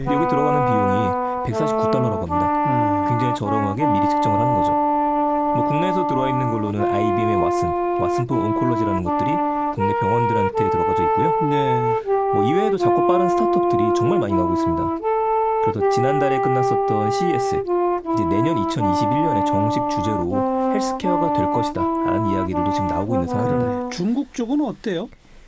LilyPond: \new Staff \with { instrumentName = "saxophone" } { \time 4/4 \tempo 4 = 80 b2 a4 d'4~ | d'8 cis'8 d'2.~ | d'4 f'2 e'4 | d'4 ais'4 a'2 |
g'4 f'2 e'4 | a'4 g'2~ g'8 f'8 | e'4 d'2 c'4 | d'4 e'4 d'8. c'16 b4 | }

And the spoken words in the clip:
근데 여기 들어가는 비용이 149달러라고 합니다. 음. 굉장히 저렴하게 미리 측정을 하는 거죠. 뭐 국내에서 들어와 있는 걸로는 IBM의 왓슨, 왓슨풍 온콜로지라는 것들이 국내 병원들한테 들어가져 있고요. 네. 뭐 이외에도 작고 빠른 스타트업들이 정말 많이 나오고 있습니다. 그래서 지난달에 끝났었던 CES 이제 내년 2021년에 정식 주제로 헬스케어가 될 것이다라는 이야기들도 지금 나오고 있는 상황입니다. 그러네. 중국 쪽은 어때요?